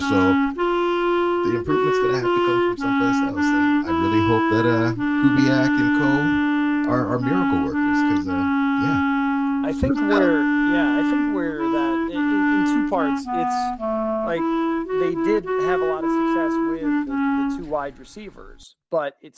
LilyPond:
\new Staff \with { instrumentName = "clarinet" } { \time 4/4 \tempo 4 = 109 cis'4 f'2 fis'4 | f'4 cis'4 d'4 e'4~ | e'4 d'2.~ | d'4 cis'4 d'4 cis'4~ |
cis'2 d'2~ | d'4 e'4 d'4. cis'8 | b4 a4 e'4 fis'8 e'8 | fis'4 e'4. d'8 cis'4 | }